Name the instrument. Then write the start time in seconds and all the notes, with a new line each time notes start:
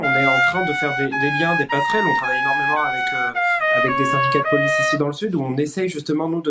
trumpet
0.02 F5
0.53 F#5
1.10 G#5
1.68 A#5
2.22 G#5
2.76 F#5
3.34 F5
3.60 D#5
3.88 C#5
4.43 D#5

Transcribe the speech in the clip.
On est en train de faire des, liens, des passerelles. On travaille énormément avec, euh, avec des syndicats de police ici dans le Sud, où on essaye justement, nous, de